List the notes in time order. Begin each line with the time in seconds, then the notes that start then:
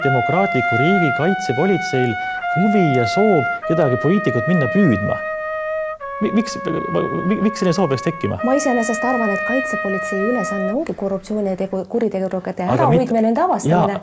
0.00 F5
1.20 F#5
2.41 F5
3.62 D#5
5.99 C#5
8.38 D#5